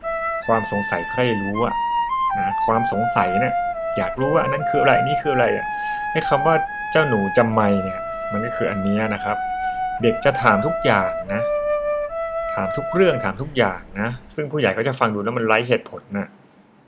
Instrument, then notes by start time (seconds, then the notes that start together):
flute
0.02 E5
0.42 A5
1.54 C6
1.68 A#5
2.09 C6
2.30 G5
2.49 A5
2.73 G5
2.92 F5
3.74 E5
4.18 C5
4.59 F5
5.23 G5
5.43 G#5
6.23 G5
6.65 G#5
7.49 E5
9.16 F#5
10.01 E5
10.20 F#5
10.31 G5
10.42 E5
11.26 D5
12.08 E5